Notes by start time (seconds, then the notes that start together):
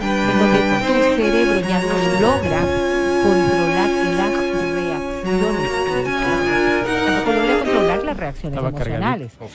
0.00 G3 D4 B4 G5
0.80 C4 D#4 C5
1.19 C#4 F4 C#5 G#5
1.62 F#3 F#4 A#5
1.82 G#3
2.00 A#3
2.22 B3
2.42 C#4 F4 G#5
5.23 F#3 F#4 A#5
5.44 G#3
5.66 A#3
5.87 B3
6.05 C#4 G#5
6.21 F4 B4
6.44 D4 A#4
6.83 D#4 F#5
7.23 A#3 D4 F5
7.43 G#4
7.63 C4 D#4 G4 D#5
7.86 A#3 G4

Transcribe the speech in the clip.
en donde Disculpan. tu cerebro ya no logra controlar las reacciones físicas, Ajá. Es que estaba. tampoco logra controlar las reacciones Estaba emocionales.